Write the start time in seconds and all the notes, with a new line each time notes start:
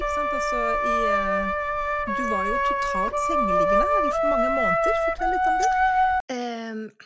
0.00 D5
2.06 C#5
3.11 D5
4.11 E5
5.18 F#5